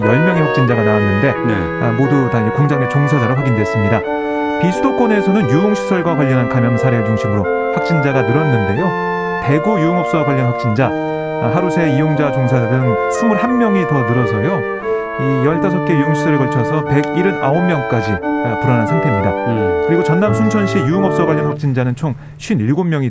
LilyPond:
<<
  \new Staff \with { instrumentName = "trumpet" } { \time 4/4 \tempo 4 = 89 b'8 cis''8 dis''4 cis''2 | d''4 e''4 fis''4 g''4~ | g''4 e''2 f''4 | g''4 a''4 f''2 |
g''2. f''8 dis''8 | d''2 cis''4 d''4~ | d''4 fis''4 g''4 fis''4 | e''8 fis''16 g''16 fis''4 e''4 d''4 | }
  \new Staff \with { instrumentName = "horn" } { \time 4/4 fis'4 b'2 ais'4 | b'4 a'2 g'4 | b'4 c''2. | ais'4 a'4 d''2 |
ais'2 c''2 | ais'2 a'2~ | a'1 | b'4 a'4. g'8 fis'4 | }
  \new Staff \with { instrumentName = "trombone" } { \time 4/4 dis'4 gis'2 fis'4~ | fis'4 e'4 d'2 | g'2. c'8 d'8 | e'4 f'2. |
dis'2. f'4~ | f'4 g'4 e'4 d'4~ | d'2 e'4 d'4~ | d'2 cis'4 a4 | }
  \new Staff \with { instrumentName = "tuba" } { \time 4/4 b8 ais8 gis8 fis8 e4 fis4 | b4 cis'4 d'4 b4 | g4 c'4 ais4 a4 | g4 f4 ais2 |
dis4 dis'8 d'8 c'8 ais8 a4 | ais4 g4 a4 d4~ | d4 d'4 cis'4 d'4 | g4 a4 a,4 d4 | }
>>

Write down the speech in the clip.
10명의 확진자가 나왔는데 네. 아, 모두 다 공장 내 종사자로 확인됐습니다. 비수도권에서는 유흥시설과 관련한 감염 사례를 중심으로 확진자가 늘었는데요. 대구 유흥업소와 관련 확진자 아, 하루 새 이용자 종사자 등 21명이 더 늘어서요. 이 15개 유흥시설에 걸쳐서 179명까지 아, 불안한 상태입니다. 음. 그리고 전남 순천시 유흥업소 관련 확진자는 총 57명이